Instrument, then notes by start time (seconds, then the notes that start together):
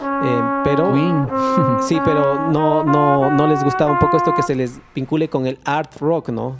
trombone
0.00 C#4
1.29 C4
1.91 C#4
2.56 D#4
2.86 F4
3.21 F#4
3.86 F4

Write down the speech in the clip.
Eh, pero Queen. Sí, pero no, no, no les gustaba un poco esto que se les vincule con el art rock, ¿no?